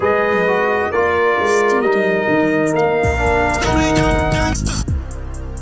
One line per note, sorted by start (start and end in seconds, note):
0.00 0.88 G#3
0.00 0.45 G#4
0.00 0.89 B4
0.00 0.91 D#5
0.47 0.93 F#4
0.90 1.38 A#3
0.90 1.84 F4
0.90 4.53 A#4
0.90 1.81 D5
1.39 1.81 G#3
1.81 2.26 G3
1.81 3.17 D#4
1.81 2.72 D#5
2.28 2.72 D#3
2.72 3.63 A#3
2.72 3.65 F5
3.17 3.62 D4
3.63 4.53 D#3
3.63 4.53 D#4
3.63 4.53 F#5